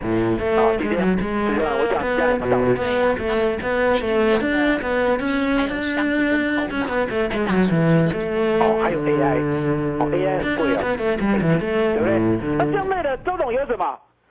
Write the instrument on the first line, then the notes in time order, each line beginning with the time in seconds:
cello
0.01 A2
0.39 A3
0.82 G#3
0.98 F#3
1.21 G#3
1.60 A#3
2.01 B3
2.40 B2
2.76 B3
3.18 A3
3.62 B3
4.01 A3
4.41 D4
4.81 B3
5.19 C#4
5.69 D4
6.70 C#4
6.88 B3
7.09 A3
7.32 G#3
7.49 F#3
7.70 E3
8.12 A3
8.90 D3
10.42 D4
10.59 C#4
10.81 B3
10.98 A3
11.20 G3
11.41 E3
11.60 A3
12.00 A2
12.41 D3